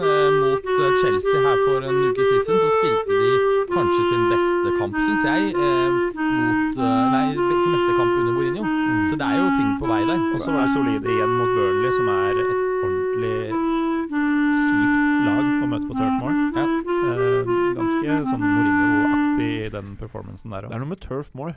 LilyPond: \new Staff \with { instrumentName = "clarinet" } { \time 4/4 \tempo 4 = 98 g'4 fis'4 g'4 fis'8 g'8 | a'4 g'4 f'2 | dis'4 f'4 dis'4 c'4 | f'2 dis'4 cis'4 |
e'4 cis'4 fis'2~ | fis'2 e'4 d'4~ | d'2 c'8 d'8 e'8 f'8 | g'8 f'8 e'8 d'16 c'16 d'2 | }